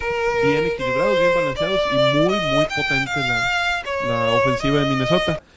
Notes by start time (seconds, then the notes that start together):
0.00 A#4
0.78 C5
1.56 D5
2.28 D#5
2.69 G5
3.06 F5
3.85 C#5
4.60 D#5